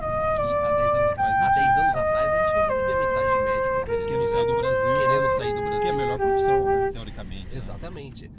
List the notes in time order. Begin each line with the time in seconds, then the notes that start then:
0.00 D#5
0.37 D5
1.17 G5
1.94 D#5
2.69 C5
3.87 A#4
4.62 C5
5.40 G#4
6.17 G4